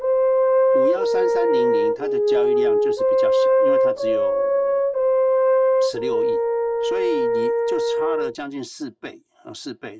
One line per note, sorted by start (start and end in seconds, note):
0.00 0.98 C5
0.98 1.96 A#4
1.99 2.97 G#4
2.97 3.95 C5
3.97 4.94 C#5
4.94 5.92 C5
5.94 8.36 A#4